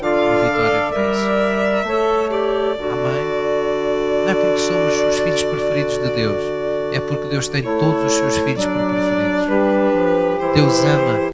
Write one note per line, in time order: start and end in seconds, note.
0.00 0.92 D3
0.00 0.46 F4
0.00 1.86 D5
0.00 0.91 F5
0.49 0.92 A4
0.91 1.83 G3
0.91 1.84 A#4
0.91 2.30 E5
1.83 2.75 A3
1.83 2.29 A4
1.83 2.78 C#5
2.29 2.75 G4
2.29 7.62 D5
2.77 7.62 D3
2.77 7.63 F#4
2.77 9.47 A4
7.63 8.55 A3
7.63 8.55 E4
7.63 8.55 C#5
8.55 9.47 F#3
8.55 10.38 D4
8.55 9.47 D5
9.47 9.93 G3
9.47 11.32 G4
9.47 10.38 B4
9.93 10.39 F3
10.38 11.32 E3
10.38 11.30 E4
10.38 11.31 C5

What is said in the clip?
uma vitória para isso. Amém? Não é porque somos os filhos preferidos de Deus, é porque Deus tem todos os seus filhos por preferidos. Deus ama